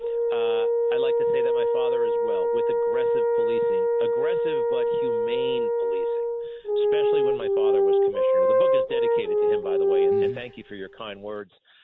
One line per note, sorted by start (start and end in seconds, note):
0.00 6.64 A#4
6.64 7.38 G#4
7.39 8.12 G4
8.12 8.87 C5
8.89 9.24 A#4
9.24 9.61 G#4
9.61 10.35 G4